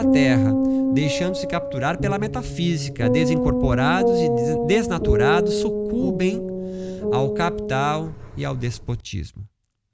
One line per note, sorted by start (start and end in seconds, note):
0.00 0.99 C4
0.99 1.99 C#4
1.99 2.99 C#3
3.00 3.97 B3
3.97 4.97 A#3
5.00 6.00 G#3
6.00 7.00 F#3
7.00 8.00 G#3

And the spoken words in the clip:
a terra, deixando-se capturar pela metafísica, desincorporados e desnaturados, sucumbem ao capital e ao despotismo.